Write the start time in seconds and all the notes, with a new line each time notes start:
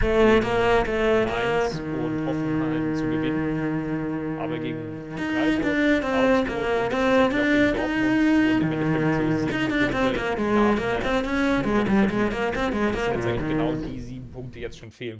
0.01 A3
0.42 A#3
0.86 A3
1.28 A#3
1.72 D#3
5.17 D#4
5.62 D4
6.02 C4
6.48 A#3
6.91 C4
7.31 D4
7.77 D#4
8.61 D#3
9.51 D#4
9.69 D4
9.92 C4
10.15 A#3
10.37 G#3
10.77 A#3
11.04 C4
11.24 C#4
11.64 G#3
11.87 G3
12.10 G#3
12.31 A#3
12.55 C4
12.72 G#3
12.93 A#3
13.15 A#2
13.39 D#3